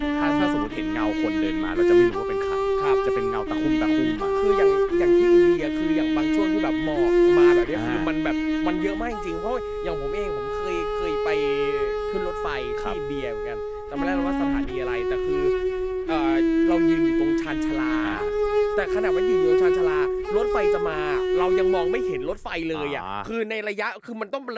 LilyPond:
\new Staff \with { instrumentName = "viola" } { \time 4/4 \tempo 4 = 86 d'4 dis'4. f'8 g'4~ | g'4 dis'4 g'4 f'4 | dis'2 f'4 dis'4~ | dis'4 gis'2.~ |
gis'1 | cis'4 fis'2 e'4~ | e'4 dis'4 gis'4 fis'4~ | fis'4 gis'4 fis'2 | }